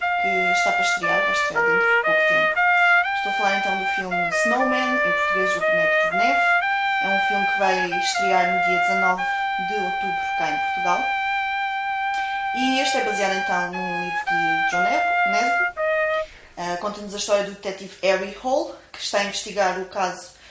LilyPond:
\new Staff \with { instrumentName = "trumpet" } { \time 4/4 \tempo 4 = 118 f''2 d''4 ais'4 | dis''4 f''4 g''2 | f''8 dis''8 d''2 dis''4 | f''4 g''2 gis''8 g''8 |
f''2 g''2~ | g''1~ | g''2. gis''4 | g''4 f''2 dis''4 | }